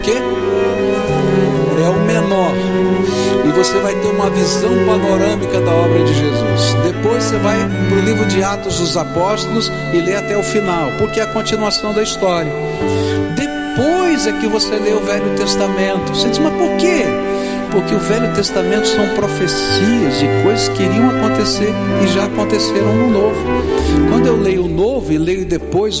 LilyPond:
<<
  \new Staff \with { instrumentName = "violin" } { \time 4/4 \tempo 4 = 78 dis''2 cis''2 | dis''8 e''8 cis''2 b'4 | d''4 e''4 fis''4 e''4~ | e''1~ |
e''4 fis''2 b'4~ | b'4 d''2 e''4 | fis''4 g''4 f''4 e''4 | d''4 c''4. b'16 a'16 g'4 | }
  \new Staff \with { instrumentName = "violin" } { \time 4/4 b'2. ais'4 | b'2 ais'4 fis'4~ | fis'4 a'2.~ | a'1~ |
a'2. g'4~ | g'1 | a'4 g'2.~ | g'8 f'8 e'4 fis'4 e'4 | }
  \new Staff \with { instrumentName = "viola" } { \time 4/4 fis'4 gis'2 fis'4~ | fis'4 gis'4 fis'8 e'8 d'4~ | d'4 cis'4 d'4 cis'4~ | cis'1~ |
cis'4 d'2.~ | d'4 b2. | c'4 d'2 c'4 | b4. a4 b16 c'16 b4 | }
  \new Staff \with { instrumentName = "cello" } { \time 4/4 b8 ais8 gis8 fis8 e4 fis4 | b4 fis2 b,4 | b4 a8 g8 fis8 g8 a4~ | a1~ |
a4 d'2 g4~ | g2. e4 | a4 b2 c'4 | g4 a4 dis4 e4 | }
>>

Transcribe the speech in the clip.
quê? É o menor. E você vai ter uma visão panorâmica da obra de Jesus. Depois você vai para o livro de Atos dos Apóstolos e lê até o final, porque é a continuação da história. Depois é que você lê o Velho Testamento. Você diz, mas por quê? Porque o Velho Testamento são profecias de coisas que iriam acontecer e já aconteceram no Novo. Quando eu leio o Novo e leio depois